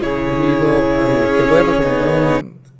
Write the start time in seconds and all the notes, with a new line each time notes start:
0.00 C#3 E4 G#4 C#5
1.24 C#4
1.82 B3 D#4